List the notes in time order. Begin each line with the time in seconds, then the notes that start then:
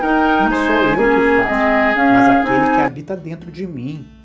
0.00 D#4 A#4 G5
0.50 G#3 C5 G#5
0.96 A#3 C#4 G#4
1.46 G#3 C4 D#5
1.94 C#4 F5
2.42 C4 D#4 G#5